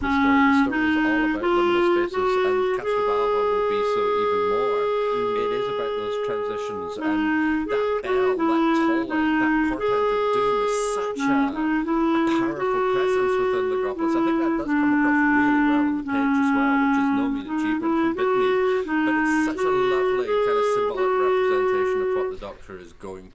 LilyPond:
\new Staff \with { instrumentName = "clarinet" } { \time 4/4 \tempo 4 = 86 cis'4 dis'4 f'4 fis'4 | gis'1~ | gis'2 dis'4 gis'8 fis'8 | e'4 dis'4 gis'2 |
cis'8 dis'8 e'4 fis'2 | e'4 d'2 cis'4~ | cis'4 dis'8 e'8 fis'4 dis'4 | fis'4 gis'4 fis'2 | }